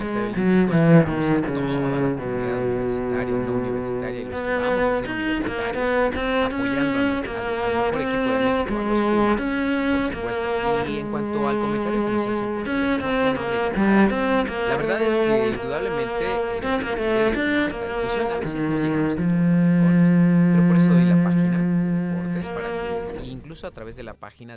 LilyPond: \new Staff \with { instrumentName = "cello" } { \time 4/4 \tempo 4 = 83 gis8 fis8 e8 dis8 cis4 b,4~ | b,2 b4 dis'8 ais8 | b8 c'8 cis'4 ais4 c'4 | gis4 cis'4 ais4 gis4~ |
gis4. cis'8 c'8 ais8 g8 c'8 | ais8 a4 ais4. c'16 ais16 a8 | d'8 ais4 dis4 f4.~ | f2. ais4 | }